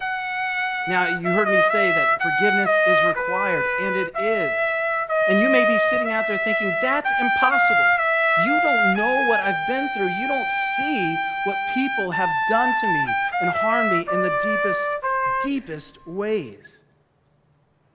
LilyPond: \new Staff \with { instrumentName = "trumpet" } { \time 4/4 \tempo 4 = 124 fis''2~ fis''8 e''8 dis''8 e''8~ | e''8 fis''4 dis''4 b'4.~ | b'8 e''2 dis''4.~ | dis''8 e''2 g''4 f''8~ |
f''8 e''4 f''4 gis''4 g''8~ | g''1~ | g''4 a''2 g''8 f''8 | e''4 d''2 c''4 | }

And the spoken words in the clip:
Now, you heard me say that forgiveness is required, and it is. And you may be sitting out there thinking, that's impossible. You don't know what I've been through. You don't see what people have done to me and harmed me in the deepest, deepest ways.